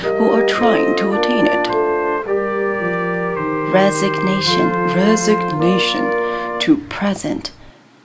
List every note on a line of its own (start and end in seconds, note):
0.00 0.57 G3
0.00 0.54 A#3
0.00 0.56 G4
0.00 1.11 D#5
0.54 1.13 A3
0.54 1.10 C4
0.54 2.22 F4
1.11 1.69 A#3
1.11 2.22 D4
1.11 1.67 D5
1.68 2.25 A3
1.68 2.24 C5
2.25 2.79 G3
2.25 4.44 G4
2.25 4.47 A#4
2.25 3.35 D5
2.79 3.35 F3
3.35 4.44 D#3
3.35 5.57 C5
4.44 5.56 F3
4.44 6.66 F4
4.44 5.56 A4
5.56 6.68 A#3
5.56 6.68 A#4
5.56 6.70 D5